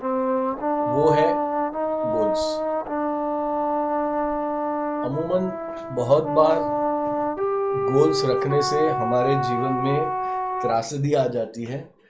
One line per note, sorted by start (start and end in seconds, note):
0.00 0.57 C4
0.60 1.72 D4
1.72 2.85 D#4
2.86 5.11 D4
5.11 6.23 E4
6.23 7.36 D4
7.36 8.49 G4
8.49 10.75 F#4